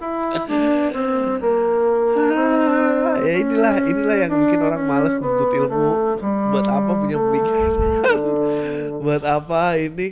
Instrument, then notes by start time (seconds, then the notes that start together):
bassoon
0.00 E4
0.48 D4
0.93 C4
1.41 A#3
2.35 C4
3.32 C#4
4.28 D4
4.74 C#4
5.20 B3
5.68 A3
6.21 G3
7.12 A3
8.07 D3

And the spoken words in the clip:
ya inilah inilah yang bikin orang males nuntut ilmu. Buat apa punya pemikiran? Buat apa ini?